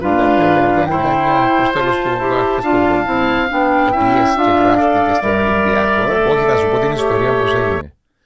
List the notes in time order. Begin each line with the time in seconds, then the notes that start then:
0.00 D4 F4 B4 F5
0.85 E4 C5 G5
1.73 F4 A5
2.18 E4 G4
2.62 D4 F4 F5
3.04 C4 E4
3.48 B3 D4 G5
3.91 C#4 E4 E5
4.34 D4 F4 F5
4.77 A4 D5
5.21 G3 A#4 E5
6.07 A3 A4
6.96 G4 C#5